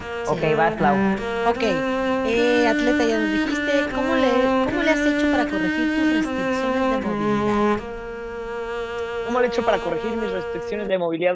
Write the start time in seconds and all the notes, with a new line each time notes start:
0.00 A#3
0.39 A3
0.79 G3
1.18 A#3
1.55 C4
2.36 D4
3.10 D#4
3.51 D4
3.90 C4
4.70 D4
5.49 D#4
6.23 C4
7.02 G#3
7.78 A#3